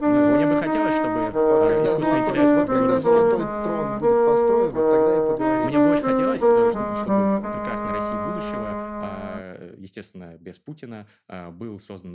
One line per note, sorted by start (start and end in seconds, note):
0.00 0.64 D4
0.64 1.31 D#4
1.32 1.99 D#3
2.00 2.34 D#4
2.35 2.67 D4
2.67 3.00 C4
3.03 3.36 A#3
3.36 4.01 G#3
4.01 4.68 A#3
4.73 5.38 D#3
5.38 5.71 D#4
5.71 6.01 D4
6.01 6.35 C4
6.40 6.73 A#3
6.73 7.06 G#3
7.06 7.40 G3
7.42 9.41 G#3